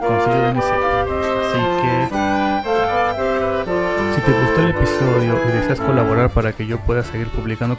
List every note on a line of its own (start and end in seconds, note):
0.00 0.52 A#3
0.00 0.53 F4
0.00 0.28 D5
0.00 0.52 F5
0.28 0.54 D#5
0.53 1.06 B3
0.53 1.58 G4
0.53 1.05 D5
0.53 0.79 G5
0.81 1.07 F5
1.05 1.60 C4
1.05 2.09 C5
1.05 1.57 D#5
1.57 2.09 F3
1.57 1.85 F4
1.57 2.09 A5
1.85 2.09 E4
2.09 2.61 G3
2.09 2.61 D4
2.09 2.62 B4
2.09 2.64 G5
2.63 2.88 A3
2.63 3.16 A4
2.63 2.87 C5
2.63 3.12 F5
2.87 3.15 B3
2.87 3.13 D5
3.12 3.65 C4
3.12 3.67 G4
3.12 3.40 C5
3.12 3.65 E5
3.40 3.65 B4
3.65 3.91 F3
3.65 4.19 F4
3.65 5.22 A4
3.65 4.18 D5
3.95 4.20 G3
4.20 4.72 A3
4.20 4.71 E4
4.20 4.70 C5
4.70 5.24 D3
4.70 5.23 F4
4.70 5.75 B4
5.23 5.75 E3
5.23 5.50 E4
5.23 5.76 G#4
5.51 5.74 D4
5.74 6.27 A2
5.74 6.27 C#4
5.74 6.29 E4
5.74 6.29 A4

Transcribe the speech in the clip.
concilio de Nicea. Así que si te gustó el episodio y deseas colaborar para que yo pueda seguir publicando